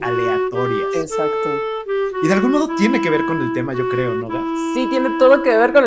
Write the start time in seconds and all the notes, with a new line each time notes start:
0.00 F#4
0.51 G4
1.09 A4
1.86 G4
2.11 F#4
2.65 E4
3.70 F#4
4.26 E4